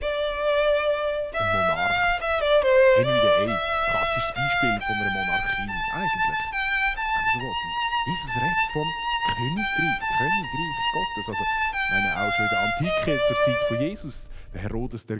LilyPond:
\new Staff \with { instrumentName = "violin" } { \time 4/4 \tempo 4 = 138 d''2. e''4 | f''4 e''8 d''8 c''4 d''4 | e''2 f''4 g''4~ | g''4 a''2 g''4 |
a''4 ais''2 a''4 | ais''2 g''4 a''4 | ais''2 a''4 g''4 | f''4. dis''8 d''2 | }